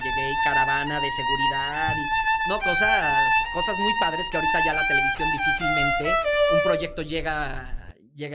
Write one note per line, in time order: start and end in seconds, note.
0.00 0.86 A5
0.86 1.72 A#5
1.73 2.60 A5
2.60 3.01 G5
3.01 3.45 A5
3.45 4.31 A#5
4.31 4.72 A5
4.72 5.15 G5
5.18 5.38 A5
5.38 5.59 G5
5.60 6.03 F5
6.04 6.24 E5
6.24 6.88 D5